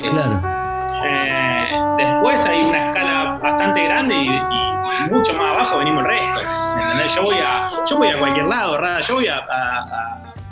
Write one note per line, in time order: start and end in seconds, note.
0.00 0.42 C#4
0.42 1.28 F#4
1.28 1.69 E4
1.69 2.97 D4
2.97 3.40 C#4
3.42 4.06 D4
4.08 4.26 C#4
4.26 5.11 F#4
5.11 5.33 A4
5.36 5.55 G4
5.55 6.41 F#4
6.42 7.27 E4
7.30 7.72 F#4
7.72 7.92 E4
7.92 8.14 D4
8.14 8.57 C#4